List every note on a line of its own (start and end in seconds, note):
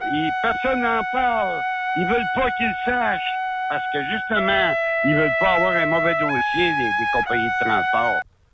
0.00 4.35 F#5
4.35 6.28 E5
6.28 7.25 G#5
7.26 8.22 F#5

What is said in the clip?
Ils- personne n'en parle. Ils veulent pas qu'ils sachent. Parce que justement, ils veulent pas avoir un mauvais dossier des, des compagnies de transport.